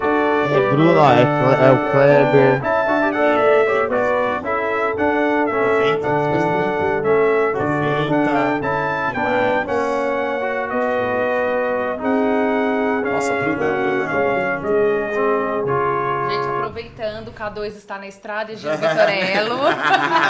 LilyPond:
<<
  \new Staff \with { instrumentName = "trumpet" } { \time 4/4 \tempo 4 = 115 d''4. e''8 fis''2 | g''4 a''4 fis''8 e''4 d''8~ | d''8 e''4 fis''4 e''4 fis''8~ | fis''4. e''4 d''4 fis''8 |
g''8 a''4 g''4 fis''4.~ | fis''8 dis''2~ dis''8 fis''4~ | fis''4 f''4 fis''4 f''4 | dis''2 cis''2 | }
  \new Staff \with { instrumentName = "horn" } { \time 4/4 a'4 b'8 cis''8 d''2~ | d''8 b'8 e''4 d''4 cis''8 b'8~ | b'8 a'2.~ a'8~ | a'1~ |
a'4. b'4 cis''4.~ | cis''8 b'2~ b'8 gis'4~ | gis'2 fis'4 cis''4 | gis'1 | }
  \new Staff \with { instrumentName = "trombone" } { \time 4/4 fis'4 g'4 a'2 | d'4 e'8 fis'16 g'16 a'4 g'8 fis'8~ | fis'8 e'4 d'4 cis'4 d'8~ | d'4. cis'4 fis'4 d'8~ |
d'8 e'4 d'4 cis'4. | fis'2. dis'4~ | dis'4 cis'2.~ | cis'4 c'4 f'2 | }
  \new Staff \with { instrumentName = "tuba" } { \time 4/4 d'4 g4 d4 d'8 cis'8 | b4 cis'8 d'4 a4 b8~ | b8 cis'4 d'4 a4 d8 | e8 fis8 g8 a4 d4 d'8~ |
d'8 cis'4 b4 ais4.~ | ais8 b2~ b8 c'4~ | c'4 cis'4 ais4 gis8 fis8 | gis2 cis2 | }
>>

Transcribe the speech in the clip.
É Bruno, ó. É, é o Kleber. É. Quem mais aqui? 90. Você conhece 90? 90. Quem mais? Deixa eu ver aqui. Quem mais? Nossa, Brunão, Brunão, mandou muito bem, não sei o que, Brunão, Brunão. Gente, aproveitando, o K2 está na estrada e Gil Vitorello.